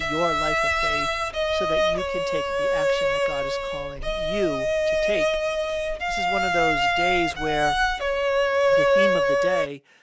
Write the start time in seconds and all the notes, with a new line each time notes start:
0.00 E5
1.33 D#5
1.97 C#5
4.02 D#5
5.99 F5
7.35 F#5
8.00 C#5